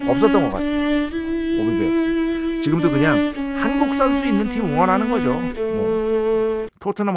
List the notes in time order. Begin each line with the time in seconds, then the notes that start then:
0.00 C#4
0.57 D4
1.11 E4
2.78 D4
3.34 C#4
4.43 B3
5.56 A3